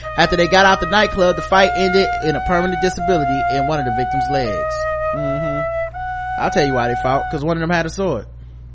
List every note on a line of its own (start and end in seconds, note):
0.02 1.50 D#5
1.50 2.20 F5
2.20 2.94 F#5
2.97 3.71 F5
3.72 4.44 F#5
4.44 5.15 D#5
5.15 5.89 E5
5.92 7.39 F#5